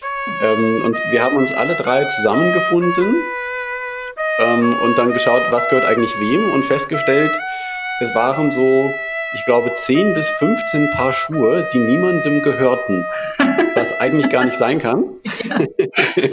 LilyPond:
\new Staff \with { instrumentName = "trumpet" } { \time 4/4 \tempo 4 = 130 cis''2 dis''4 e''4 | fis''4 dis''4 cis''8 b'4.~ | b'4 dis''4 cis''4 dis''4 | e''4 cis''2 e''4 |
fis''2 e''2~ | e''4. dis''4 e''4.~ | e''8 dis''2.~ dis''8~ | dis''4 e''2. | }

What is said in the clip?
Ähm, und wir haben uns alle drei zusammengefunden ähm, und dann geschaut, was gehört eigentlich wem und festgestellt, es waren so, ich glaube, 10 bis 15 Paar Schuhe, die niemandem gehörten, was eigentlich gar nicht sein kann.